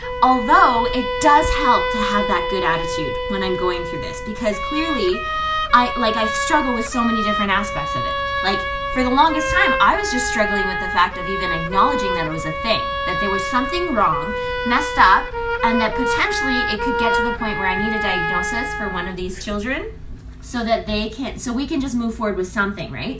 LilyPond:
\new Staff \with { instrumentName = "oboe" } { \time 4/4 \tempo 4 = 100 b'1~ | b'2.~ b'8 cis''8~ | cis''8 dis''4 cis''2 dis''8~ | dis''8 cis''2. c''8~ |
c''8 gis'2 cis''4 b'8~ | b'8 cis''2. b'8~ | b'4. ais'8 b'8 ais'8 gis'4 | ais'4 gis'2. | }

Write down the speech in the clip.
Although it does help to have that good attitude when I'm going through this because clearly I like I struggle with so many different aspects of it. Like for the longest time, I was just struggling with the fact of even acknowledging that it was a thing, that there was something wrong, messed up, and that potentially it could get to the point where I need a diagnosis for one of these children so that they can so we can just move forward with something, right?